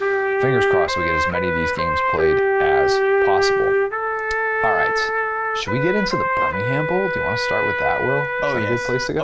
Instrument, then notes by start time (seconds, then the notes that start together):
trumpet
0.00 G4
0.87 C5
1.33 B4
1.77 C5
2.18 G4
3.91 A4
5.66 B4
6.10 C5
6.52 B4